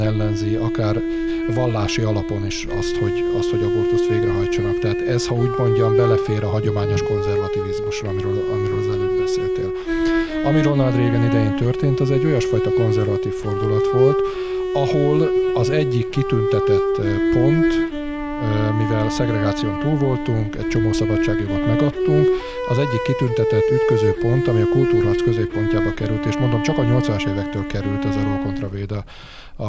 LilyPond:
\new Staff \with { instrumentName = "viola" } { \time 4/4 \tempo 4 = 67 e'2. f'4~ | f'2 g'4 gis'4~ | gis'4 fis'2 e'8 dis'8 | cis'4 fis'2 g'4 |
fis'2 g'4 e'4 | d'2. e'4 | d'8 fis'8 b'4 a'4 f'4~ | f'8 e'8 d'2 cis'4 | }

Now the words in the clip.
ellenzi akár vallási alapon is azt, hogy, azt, hogy abortuszt végrehajtsanak. Tehát ez, ha úgy mondjam, belefér a hagyományos konzervativizmusra, amiről, amiről az előbb beszéltél. Ami Ronald Reagan idején történt, az egy olyasfajta konzervatív fordulat volt, ahol az egyik kitüntetett pont, mivel szegregáción túl voltunk, egy csomó szabadságjogot megadtunk. Az egyik kitüntetett ütköző pont, ami a kultúrharc középpontjába került, és mondom, csak a 80-as évektől került ez a Roe kontra Véda a,